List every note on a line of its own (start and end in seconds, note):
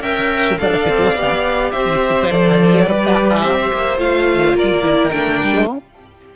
0.00 0.57 C#4
0.00 0.58 A#4
0.00 0.58 E5
0.00 0.57 G5
0.57 0.88 D4
0.57 1.15 A4
0.57 1.72 D5
0.57 1.70 F5
0.88 1.15 C4
1.15 1.71 B3
1.15 2.30 G4
1.70 2.29 C4
1.70 2.85 C5
1.70 2.27 E5
2.30 2.86 F3
2.30 2.87 A4
2.30 3.41 D5
2.86 3.43 G3
2.86 3.98 G4
2.86 3.42 B4
3.41 3.71 C4
3.41 4.55 C5
3.41 3.97 E5
3.73 3.98 A#3
3.98 4.53 A3
3.98 4.82 F4
3.98 4.56 F5
4.53 5.10 A#3
4.53 5.67 A#4
4.53 5.10 D5
4.82 5.10 E4
5.10 5.41 A3
5.10 5.67 D4
5.10 5.66 G5
5.42 5.67 G3